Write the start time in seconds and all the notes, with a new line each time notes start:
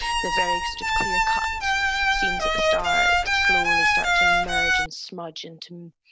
0.00 A#5
0.81 A5
1.60 G5
2.39 D#5
2.84 F5
3.25 G5
3.64 G#5
4.03 F5
4.48 F#5